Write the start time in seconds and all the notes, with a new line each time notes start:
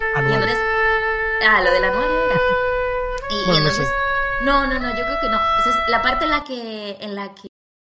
0.00 A4
1.62 B4
3.21 C#5
4.79 E5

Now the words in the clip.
Y entonces, ah, lo del anuario era. Y, y Bueno, no entonces, no, no, no, yo creo que no. O sea, es la parte en la que, en la que,